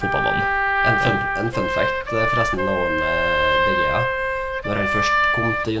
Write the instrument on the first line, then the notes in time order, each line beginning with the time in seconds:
oboe
0.00 G4
1.52 C5
2.05 D5
2.57 C5
4.62 D5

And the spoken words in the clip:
fotballbane. En fun, en fun fact eh, forresten angående De Gea. Når han først kom til